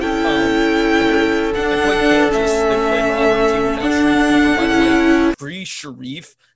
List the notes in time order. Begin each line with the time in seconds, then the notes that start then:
0.00 C#4 E4 A4 G5
1.54 D4 F#5
2.29 A3 C#4 E5
3.79 D4 F#5
4.58 C#4 E4